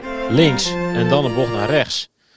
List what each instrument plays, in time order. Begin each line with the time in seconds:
0.00 cello A3, viola C4, violin C5 F5
0.34 cello G3, violin A#4
0.62 cello F3, viola F4, violin C5 A5
0.93 violin A4
1.21 cello A#3, violin D5 A#5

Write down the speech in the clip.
links en dan een bocht naar rechts.